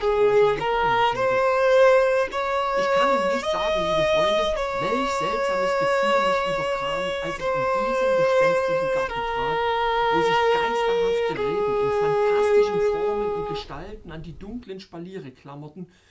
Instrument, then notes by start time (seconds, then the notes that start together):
violin
0.00 G#4
0.60 A#4
1.15 C5
2.32 C#5
3.43 D#5
4.56 C#5
7.39 C5
9.09 A#4
11.36 G#4